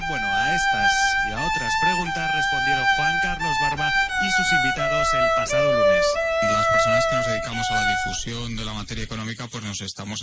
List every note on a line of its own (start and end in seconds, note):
0.00 1.36 G5
1.36 2.04 A5
2.05 3.39 G5
3.39 3.73 A5
3.77 4.08 G5
4.08 4.77 F#5
4.78 5.46 E5
5.49 6.14 D5
6.14 7.50 E5
7.50 8.18 F#5